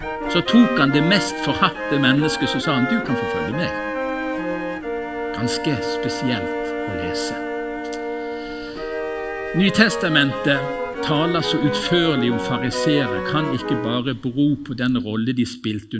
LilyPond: <<
  \new Staff \with { instrumentName = "trumpet" } { \time 4/4 \tempo 4 = 137 g''8 f''8 dis''4 f''4 g''4 | gis''4 g''4 f''4 g''4 | gis''4 g''4 gis''4 f''4~ | f''1~ |
f''1 | dis''1 | f''4 fis''2 f''4 | fis''4 dis''4 cis''4 b'4 | }
  \new Staff \with { instrumentName = "saxophone" } { \time 4/4 ais'4 c''4 ais'2 | c''4 ais'4 gis'4 cis''4 | c''2. ais'4~ | ais'1~ |
ais'1~ | ais'2 c''8 cis''8 dis''8 c''8 | b'4 ais'4 gis'8 b'4 ais'16 gis'16 | ais'4 b'4. ais'8 gis'4 | }
  \new Staff \with { instrumentName = "cello" } { \time 4/4 dis'8 f'8 g'4 f'4 dis'8 d'8 | dis'4 cis'8 dis'8 f'4 ais'4 | dis'2. d'4~ | d'1~ |
d'1 | g'2 gis'2~ | gis'4 cis'8 fis'8 dis'8 gis8 cis'4~ | cis'4 fis'4. e'8 dis'4 | }
  \new Staff \with { instrumentName = "bassoon" } { \time 4/4 dis'8 d'8 c'4 d'4 dis'4 | gis4 ais8 c'8 cis'8 c'8 ais4 | gis4 c'4 f4 ais4~ | ais1~ |
ais1 | dis2 gis8 ais8 c'8 gis8 | cis'8 b8 ais8 dis'8 b4 cis'8 cis8 | fis4 b4 fis4 gis4 | }
>>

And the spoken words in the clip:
Så tok han det mest forhatte mennesket så sa han, 'Du kan få følge meg' ganske spesielt å lese. Nytestamentet taler så utførlig om fariseere, kan ikke bare bero på den rolle de spilte